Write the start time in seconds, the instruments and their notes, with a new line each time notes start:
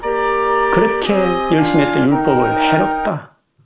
0.00 bassoon A#3, clarinet G4, oboe D5, flute A#5
1.03 bassoon C4, oboe D#5, flute G#5
1.55 bassoon D4, clarinet F4, oboe F5
2.09 bassoon D#4, clarinet D#4, oboe A#4, flute G5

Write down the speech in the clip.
그렇게 열심히 했던 율법을 해롭다.